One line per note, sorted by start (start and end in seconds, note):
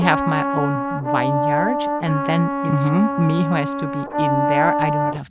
0.00 1.03 C#4
1.03 2.03 D4
2.03 4.10 C#4
4.11 5.14 D4